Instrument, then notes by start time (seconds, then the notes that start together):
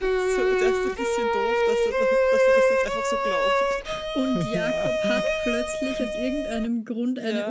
violin
0.00 F#4
0.96 A#4
1.91 C5
2.86 C#5
3.85 D#5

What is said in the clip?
so, der ist ein bisschen doof, dass er das, dass er das jetzt einfach so glaubt. Und Jakob hat plötzlich aus irgendeinem Grund eine Ja.